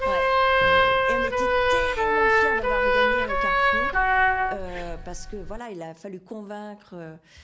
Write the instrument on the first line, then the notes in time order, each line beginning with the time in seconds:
oboe
0.00 C5
1.30 B4
1.96 A4
2.62 B4
3.28 C#5
3.92 F#4